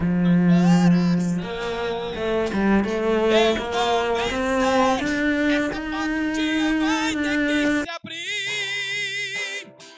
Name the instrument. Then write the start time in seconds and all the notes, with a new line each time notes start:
cello
0.00 F3
1.42 A#3
2.15 A3
2.53 G3
2.84 A3
3.57 A#3
4.30 C4
4.99 D4
5.73 D#4
7.14 D4